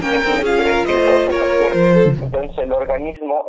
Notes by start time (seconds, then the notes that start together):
0.00 A#3 C#4 A#4 G5
0.23 C4 D#4
0.40 C#4 F4 G#4 F5
0.65 A#4
0.85 A3 C5 D#5
1.30 A#3 A#4 C#5
1.71 F3 C5
1.92 A4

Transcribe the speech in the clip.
es, un estrés que le causas al cuerpo. Entonces el organismo,